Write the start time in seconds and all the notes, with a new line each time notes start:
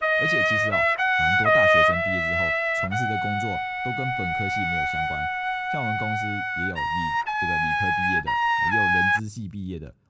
0.01 D#5
0.71 E5
0.98 F#5
1.44 D#5
1.92 E5
2.90 F#5
6.75 A#5
7.26 G#5
8.26 A#5
8.71 G#5